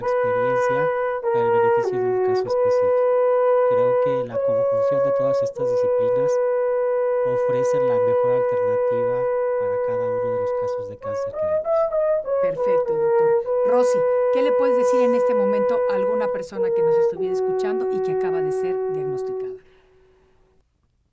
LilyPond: \new Staff \with { instrumentName = "horn" } { \time 4/4 \tempo 4 = 98 b'2 ais'4 fis'4 | b'2. cis''4~ | cis''4 b'2.~ | b'1~ |
b'2 cis''8 dis''8 e''8 dis''8 | cis''8 b'8 ais'4 b'2~ | b'2. ais'4 | fis'1 | }